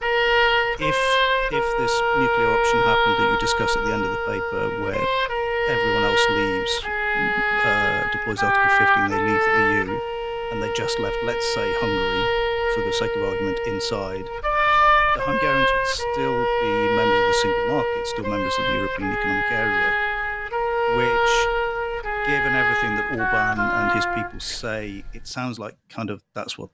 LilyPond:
\new Staff \with { instrumentName = "oboe" } { \time 4/4 \tempo 4 = 79 ais'4 c''4 ais'2~ | ais'2~ ais'8 c''8 ais'4~ | ais'4 gis'2 g'4 | a'4 ais'2.~ |
ais'2. d''4 | c''4 ais'2. | c''4 gis'2 ais'4~ | ais'4 gis'4. fis'8 f'4 | }